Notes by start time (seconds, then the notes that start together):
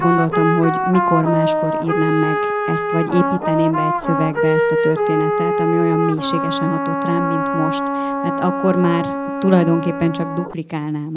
0.00 F#4
0.32 G#4
0.62 F#4
0.94 F4
1.24 D#4
1.88 G#4
3.09 C#4
3.42 D#4
3.73 F4
4.02 C#4
4.35 A#4
4.95 G#4
6.16 C#4